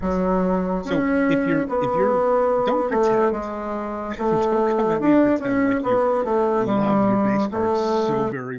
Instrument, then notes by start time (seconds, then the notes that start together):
bassoon
0.02 F#3
0.84 C#4
1.68 B3
2.90 A3
3.31 G#3
4.18 A3
5.00 D4
5.39 C#4
5.83 B3
6.24 A3
6.65 G3
7.51 A3